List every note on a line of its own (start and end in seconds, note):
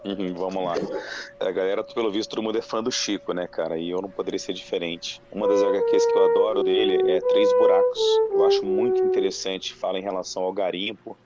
0.00 5.41 C#5
5.41 5.77 B4
5.77 6.49 A#4
6.50 7.22 F#4
7.22 7.94 B4
7.96 8.29 A4
8.29 8.63 G4
8.63 9.35 F#4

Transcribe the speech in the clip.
Uhum, vamos lá. A galera, pelo visto, todo mundo é fã do Chico, né, cara? E eu não poderia ser diferente. Uma das HQs que eu adoro dele é Três Buracos. Eu acho muito interessante. Fala em relação ao garimpo.